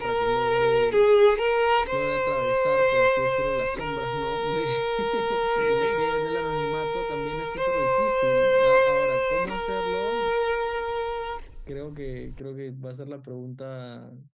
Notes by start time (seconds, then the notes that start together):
0.00 A#4
0.91 G#4
1.38 A#4
1.86 C5
3.79 A#4
7.56 C5
9.48 A#4